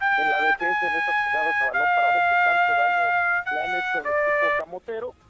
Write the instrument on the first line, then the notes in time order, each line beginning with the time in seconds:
trumpet
0.00 G5
0.58 G#5
1.73 F5
3.45 F#5
4.04 D5